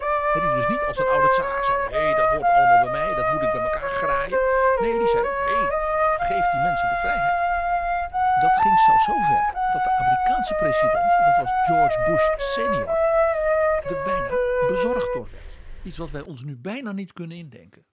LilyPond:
\new Staff \with { instrumentName = "flute" } { \time 4/4 \tempo 4 = 126 d''2 c''4 cis''4 | dis''4 f''4 dis''2 | cis''4 c''4 ais'4 cis''4 | dis''4 f''2.~ |
f''4 fis''4 a''4 gis''4 | fis''2 dis''4 f''4 | fis''8 f''8 dis''4 cis''4 e''4 | dis''4 cis''4 b'2 | }